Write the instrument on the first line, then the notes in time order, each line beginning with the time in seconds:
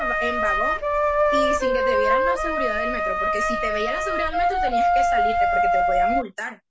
flute
0.00 D#5
0.81 D5
1.60 C5
2.35 D#5
4.31 F5
4.50 F#5
4.70 F5